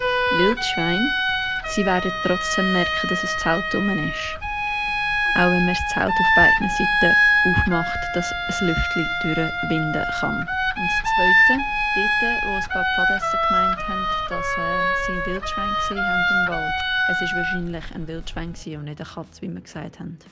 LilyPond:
\new Staff \with { instrumentName = "oboe" } { \time 4/4 \tempo 4 = 109 b'4 fis''2 dis''4~ | dis''1 | gis''2. a''4 | gis''2 f''2~ |
f''2. fis''8 gis''8 | a''4 gis''2 fis''4 | e''4 dis''4 cis''2 | dis''4 f''4 fis''2 | }